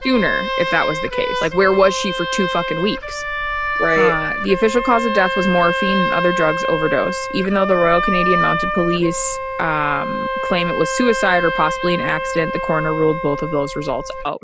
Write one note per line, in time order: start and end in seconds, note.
0.01 1.10 C5
1.10 1.48 B4
1.50 3.00 C5
3.01 4.47 D5
4.47 7.47 C5
7.49 8.99 D5
9.01 14.25 C5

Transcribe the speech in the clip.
sooner if that was the case. Like, where was she for two fucking weeks? Right. Uh, the official cause of death was morphine and other drugs overdose. Even though the Royal Canadian Mounted Police um, claim it was suicide or possibly an accident, the coroner ruled both of those results out.